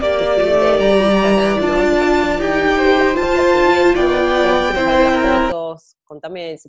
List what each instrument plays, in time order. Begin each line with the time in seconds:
0.00 cello A#3, viola G4, violin D5
0.40 cello A3
0.78 cello G3, violin A#5
1.59 cello D4, viola F4, violin A5
2.38 cello D#4, viola G4, violin G5
2.77 violin C5
3.14 viola F4, cello F4, violin A5
3.95 cello B3, violin D5 G5
4.74 cello C4, viola E4, violin C5
5.13 violin A#4